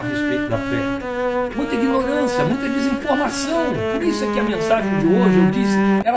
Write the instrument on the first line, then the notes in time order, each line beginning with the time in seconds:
cello
0.01 D4
0.52 C#4
1.00 B3
1.53 A#3
2.00 B3
2.51 C#4
3.03 D4
3.29 C#4
3.54 B3
3.75 A3
4.03 G#3
4.52 A3
4.80 G3
5.05 F#3
5.53 G3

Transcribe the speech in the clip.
a respeito da fé. Muita ignorância, muita desinformação. Por isso é que a mensagem de hoje, eu disse, era